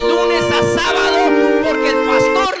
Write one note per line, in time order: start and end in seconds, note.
0.00 0.81 A#3
0.00 0.83 F4
0.00 0.82 A#4
0.00 0.81 D5
0.83 1.24 D#4
0.83 2.46 D#4
0.83 1.64 G4
0.83 1.62 A#4
1.24 1.65 D4
1.62 2.46 A4
1.62 2.45 C5
1.68 2.46 C4